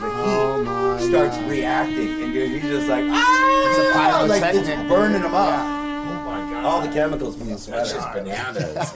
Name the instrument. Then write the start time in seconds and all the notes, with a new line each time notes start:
viola
0.00 G#4
0.66 G4
0.99 F4
1.31 D#4
2.60 D4
3.24 D#4
4.51 D4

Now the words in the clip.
The heat Oh, my starts God. reacting, and dude, he's just like, ah, It's a like pyrotechnic, it's burning him up. Yeah. Oh my god. All the chemicals from the That's just bananas.